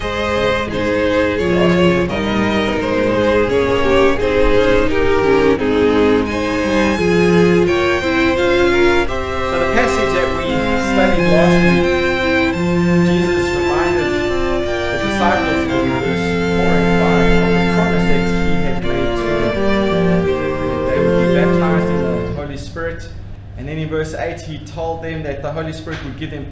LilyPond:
<<
  \new Staff \with { instrumentName = "violin" } { \time 4/4 \tempo 4 = 86 dis''4 c''4 cis''4 dis''4 | c''4 cis''4 c''4 ais'4 | gis'4 gis''2 g''4 | f''4 e''2 f''4 |
gis''4 g''4 a''2~ | a''4 g''4. f''4.~ | f''2. d''4~ | d''4 c''2. | }
  \new Staff \with { instrumentName = "violin" } { \time 4/4 c''4 gis'2 ais'4~ | ais'8 gis'4 g'8 gis'4 g'4 | dis'4 c''4 gis'4 cis''8 c''8~ | c''8 ais'8 c''2.~ |
c''1 | d''2~ d''8 c''16 ais'16 a'4~ | a'2. f'4 | g'2 f'2 | }
  \new Staff \with { instrumentName = "viola" } { \time 4/4 gis'4 dis'4 f'4 dis'4~ | dis'4 cis'4 dis'4. cis'8 | c'4 dis'4 f'4. e'8 | f'4 g'2 c'4 |
f'4. e'8 f'2~ | f'4. e'16 d'16 e'4 c'4~ | c'2. ais4~ | ais2 a8 g8 a4 | }
  \new Staff \with { instrumentName = "cello" } { \time 4/4 gis2 f4 g4 | gis4 ais4 c'8 cis'8 dis'8 dis8 | gis4. g8 f4 ais8 c'8 | cis'4 c'2 gis8 g8 |
f4 c'4 f4 f'8 e'8 | d'8 c'8 ais8 g8 c'8 c8 f4~ | f2. ais8 a8 | g8 f8 dis4 f2 | }
>>